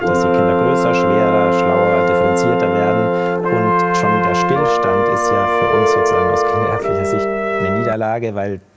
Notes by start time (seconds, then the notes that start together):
0.00 F3 C4 A4 F5
3.43 F4 C5
4.54 A#3 A#4 D5
5.67 A3
6.80 G3 G4 E5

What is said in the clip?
Dass die Kinder größer, schwerer, schlauer, differenzierter werden. Und schon der Stillstand ist ja für uns sozusagen aus kinderärztlicher Sicht eine Niederlage, weil